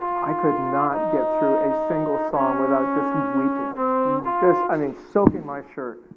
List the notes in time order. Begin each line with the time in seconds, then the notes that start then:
0.00 F4
0.92 D#4
2.34 C#4
3.75 C4
4.24 F4